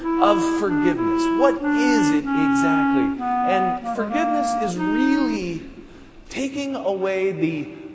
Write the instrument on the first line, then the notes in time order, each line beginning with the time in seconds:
clarinet
0.00 E4
0.65 D4
0.94 E4
1.59 D4
2.22 C#4
3.16 B3
3.81 A#3
3.94 G#3
4.08 A#3
4.75 D#4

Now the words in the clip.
of forgiveness. What is it exactly? And forgiveness is really taking away the,